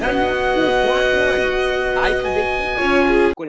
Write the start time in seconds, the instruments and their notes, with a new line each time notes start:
0.00 double bass B3, viola F#4, violin D#5, oboe F#5
2.23 oboe G#5
2.77 double bass C#4, viola F4, violin C#5
3.07 violin G#4